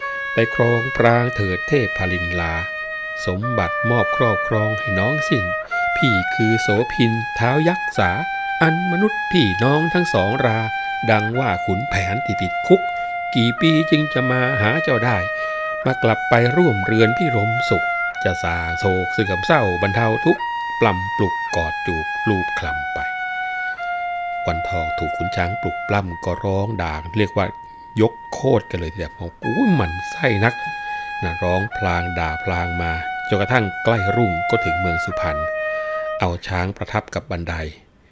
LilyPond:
\new Staff \with { instrumentName = "trumpet" } { \time 4/4 \tempo 4 = 53 cis''4 dis''2 d''4 | dis''4 f''8 fis''8 gis''4 g''4 | gis''4 g''4 f''2 | dis''2 fis''4 f''4 |
fis''4 gis''4 ais''4 gis''4 | fis''4 f''2 ais''4~ | ais''2 gis''2 | fis''2 f''4 dis''4 | }